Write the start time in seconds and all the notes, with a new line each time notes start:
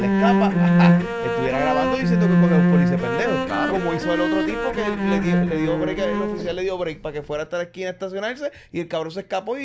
0.00 G3
0.53 F3
1.01 A#3
1.50 C4
2.01 F3
2.98 A#3
3.24 C4
3.50 D4
3.76 A#3
4.01 D#4
4.49 A#3
4.74 G#3
4.97 G3
5.22 F3
5.49 D#3
5.95 G#3